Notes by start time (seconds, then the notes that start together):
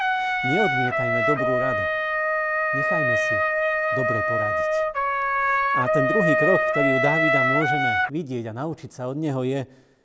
0.00 F#5
0.91 E5
1.36 D#5
4.94 C#5
5.85 D#5
6.73 E5
7.61 F#5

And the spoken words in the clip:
Neodmietajme dobrú radu. Nechajme si dobre poradiť. A ten druhý krok, ktorý u Dávida môžeme vidieť a naučiť sa od neho je